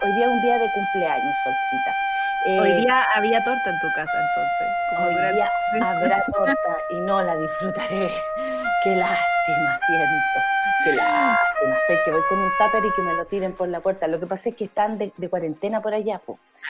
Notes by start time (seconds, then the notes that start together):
0.00 G5
4.05 F5
6.33 D#5
8.63 F5
9.80 G5
10.95 F5
11.54 D#5
12.11 C#5